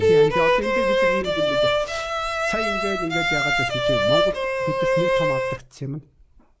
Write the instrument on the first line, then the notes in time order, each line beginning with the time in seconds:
violin
0.00 A4
0.30 B4
0.61 C5
1.24 D5
1.87 E5
3.09 F5
3.69 D5
4.34 C5